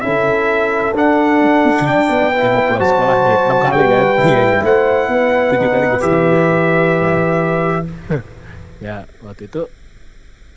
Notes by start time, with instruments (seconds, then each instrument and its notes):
0.00 tuba C#4, trombone E4, horn A4, trumpet E5
0.92 tuba D4, trombone D4, trumpet F#5
1.86 horn D5, trumpet G5
2.09 tuba B3
2.32 trombone E4, horn B4
2.76 tuba F#3, trombone F#4, horn C5, trumpet A5
3.71 tuba G3, horn B4, trumpet G5
4.16 trombone E4
4.62 tuba A3, horn C5, trumpet F#5
5.08 tuba B3, horn B4
5.55 trombone D#4
6.00 tuba E3, trombone G4, trumpet E5